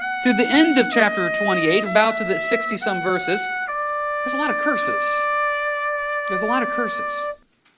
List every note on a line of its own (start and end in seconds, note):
0.00 0.92 F#5
0.92 1.84 D#5
1.84 2.77 E5
2.80 3.68 F#5
3.68 7.37 D5